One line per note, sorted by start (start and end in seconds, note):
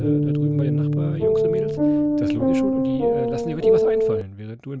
0.00 1.20 D3
1.20 1.77 A3
1.77 2.37 D4
2.39 2.99 C4
2.99 3.59 A#3
3.62 4.21 A3